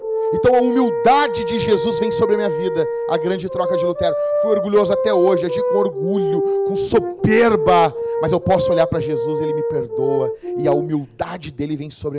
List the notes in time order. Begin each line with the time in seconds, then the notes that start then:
0.00 A4
0.48 A#4
3.47 C5
3.94 D5
4.72 C5
5.45 B4
5.92 G4
6.91 F4
7.18 G4
7.44 A4
7.91 A#4
8.42 C5
8.91 A#4
9.88 A4
10.43 F4